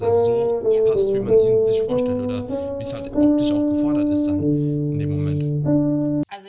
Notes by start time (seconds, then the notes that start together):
0.01 A#3
0.62 A3
0.94 G3
1.27 A3
1.88 B3
2.48 C#4
3.14 D4
4.38 D3
5.65 D4